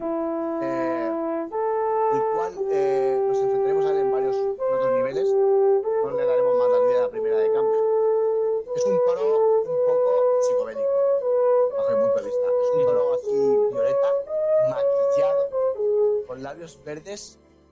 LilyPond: \new Staff \with { instrumentName = "horn" } { \time 4/4 \tempo 4 = 118 e'2. a'4~ | a'4 g'2.~ | g'4 c''4 g'4. a'8 | b'2 a'2~ |
a'4 b'4 a'4 b'4~ | b'4 cis''4 b'4 cis''4 | b'2 gis'4 cis''4 | dis''4 cis''4. c''8 gis'4 | }